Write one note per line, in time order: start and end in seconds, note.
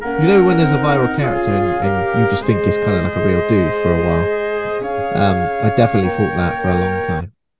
0.00 0.60 A#3
0.00 0.62 C#4
0.00 1.20 A#4
0.00 1.20 F#5
0.60 1.21 C4
0.60 1.20 D#4
1.20 2.39 C#4
1.20 1.80 F4
1.20 1.81 G#4
1.20 2.41 F5
1.81 2.41 G4
1.81 2.41 A#4
2.39 4.79 G#3
2.39 6.01 G#4
2.39 4.81 C5
2.39 4.81 D#5
4.80 6.00 C#4
4.80 7.21 C#5
4.80 6.01 F5
6.01 7.21 A#3
6.01 7.21 A#4
6.01 7.21 G5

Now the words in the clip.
you know, when there's a viral character and and you just think it's kind of like a real dude for a while. Um, I definitely thought that for a long time,